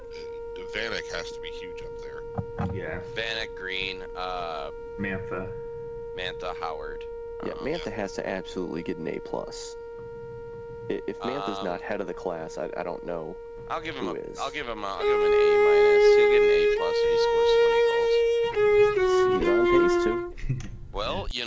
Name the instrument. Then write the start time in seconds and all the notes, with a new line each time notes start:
violin
0.00 A#4
15.00 G#4
16.76 A#4
18.54 G#4
18.96 F#4
19.42 F4